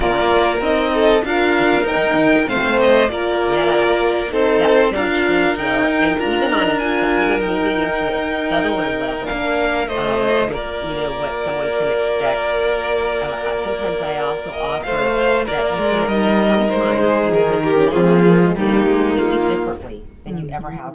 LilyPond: <<
  \new Staff \with { instrumentName = "violin" } { \time 4/4 \tempo 4 = 97 d''4 dis''4 f''4 g''4 | f''8 dis''8 d''2 c''4 | f''4 g''4 ais''4 gis''4 | g''2. f''4 |
dis''4 d''2.~ | d''2.~ d''8 dis''8 | f''4 d''4 dis''4 c''4 | ais'4 gis'4 g'4 f'4 | }
  \new Staff \with { instrumentName = "violin" } { \time 4/4 ais'4. a'8 ais'2 | c''4 ais'2 a'4 | ais'1~ | ais'1 |
c''4 ais'2.~ | ais'1 | c''4 ais'2~ ais'8 gis'8~ | gis'8 g'8 f'4 dis'2 | }
  \new Staff \with { instrumentName = "horn" } { \time 4/4 f'4 dis'4 f'4 dis'4 | c'4 f'2 dis'4 | f'4 dis'4 f'8 dis'8 f'4 | dis'2. d'4 |
f'1~ | f'1~ | f'2 dis'2~ | dis'8. cis'16 c'8 ais16 gis16 ais2 | }
  \new Staff \with { instrumentName = "cello" } { \time 4/4 ais4 c'4 d'4 dis'4 | a4 ais2 c'4 | d'4 dis'4 d'2 | dis'2. ais4 |
a4 ais2.~ | ais1 | a4 ais8 gis8 g4 gis4 | dis4 f4 g8 gis8 ais4 | }
>>